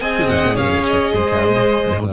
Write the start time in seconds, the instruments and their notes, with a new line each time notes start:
0.00 cello C4, viola G#4, violin D#5 G#5
0.27 violin F#5
0.54 cello C#4, violin C#5 F5
0.86 violin D#5
1.14 cello G#3, violin C5